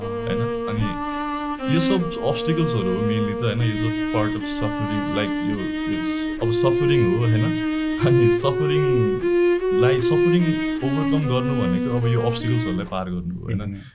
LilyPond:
\new Staff \with { instrumentName = "viola" } { \time 4/4 \tempo 4 = 150 ais2 d'2 | c'4 ais2.~ | ais4 dis'2 d'4~ | d'2 dis'2 |
f'2 dis'2 | f'4 fis'2 f'4 | fis'4 f'4 dis'4 cis'4 | b2 ais4 dis'4 | }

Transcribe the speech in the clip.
होइन? अनि यो सब अब्सटिकल्सहरू हो मेनली त होइन? यो सब पार्ट अफ सफरिङ लाइक यो अब सफरिङ हो होइन? अनि सफरिङलाई सफरिङ ओभरकम गर्नु भनेको अब यो अब्सटिकल्सहरूलाई पार गर्नु हो होइन.